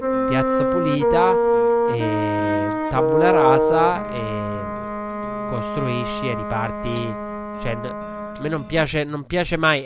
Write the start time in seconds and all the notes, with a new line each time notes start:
0.00 C4
0.99 A#3
1.98 D#4
2.94 D#3
3.93 G#3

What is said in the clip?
piazza pulita e tabula rasa e costruisci e riparti. Cioè, a me non piace, non piace mai.